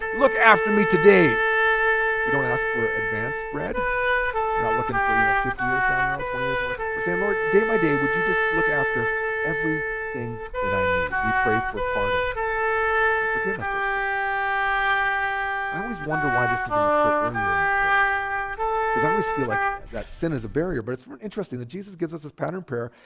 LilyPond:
\new Staff \with { instrumentName = "oboe" } { \time 4/4 \tempo 4 = 97 a'1~ | a'2 b'4 a'4 | g'4 fis'4 b'4 a'4~ | a'1~ |
a'4 b'4 fis'4 b'4 | a'2 g'2~ | g'2 fis'4 d'4 | g'2 a'4. g'8 | }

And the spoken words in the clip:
Look after me today. We don't ask for advanced bread. We're not looking for, you know, 50 years down the road, 20 years. We're saying, Lord, day by day, would you just look after everything that I need? We pray for pardon and forgive us our sins. I always wonder why this doesn't occur earlier in the prayer. Because I always feel like that sin is a barrier, but it's interesting that Jesus gives us this pattern prayer,